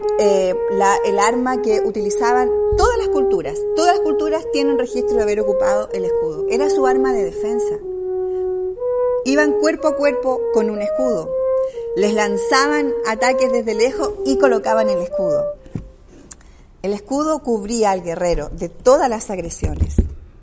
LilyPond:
\new Staff \with { instrumentName = "horn" } { \time 4/4 \tempo 4 = 123 gis'4 ais'2 gis'8 g'8 | gis'2 g'4 gis'4~ | gis'4 ais'4 gis'4 c''4 | ais'4 g'2 gis'4 |
fis'2 b'4 gis'4 | cis''8 b'8 ais'4 dis''4 c''4 | ais'2. c''4 | ais'8 gis'8 g'4 c''4 d''4 | }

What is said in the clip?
eh, el arma que utilizaban todas las culturas. Todas las culturas tienen registro de haber ocupado el escudo. Era su arma de defensa. Iban cuerpo a cuerpo con un escudo les lanzaban ataques desde lejos y colocaban el escudo. El escudo cubría al guerrero de todas las agresiones.